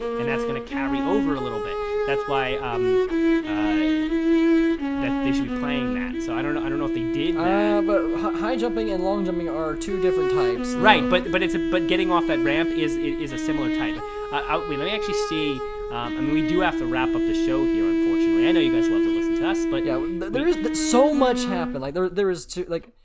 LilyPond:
\new Staff \with { instrumentName = "viola" } { \time 4/4 \tempo 4 = 88 ais4 cis'4 gis'2 | fis'8 e'8 dis'4 e'4 cis'4 | b4 e'2.~ | e'2~ e'8 fis'4 b8~ |
b8 e'2. dis'8~ | dis'8 gis'2. dis'8~ | dis'8 e'2.~ e'8~ | e'2 dis'4 b4 | }